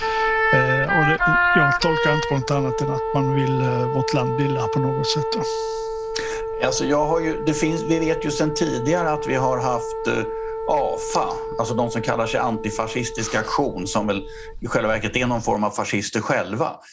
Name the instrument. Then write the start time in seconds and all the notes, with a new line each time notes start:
oboe
0.00 A4
0.87 G4
1.19 F4
1.80 A#4
2.39 A4